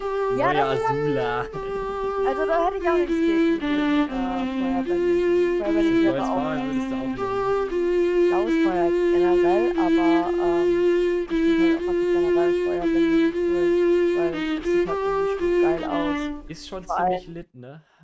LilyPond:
\new Staff \with { instrumentName = "viola" } { \time 4/4 \tempo 4 = 117 g'4 a'2 g'4~ | g'4. f'8 e'4 d'4 | c'4. f'4. e'4 | c'2 g'4 f'4~ |
f'8 e'8 f'2 e'4 | f'2 e'4 f'4~ | f'4 e'4 f'2 | dis'8 f'8 g'4 f'8. dis'16 d'4 | }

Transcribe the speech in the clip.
Ja, neue das Azula. Also da hätte ich auch nichts gegen, gegen äh, Feuerbändigen. Feuerbändigen wäre blaues auch Feuer würdest du auch nehmen, ne? blaues Feuer generell, aber ähm, ich finde halt auch einfach generell Feuerbändigen cool, weil es sieht halt irgendwie schon geil aus. Ist schon Vor ziemlich allem- lit, ne?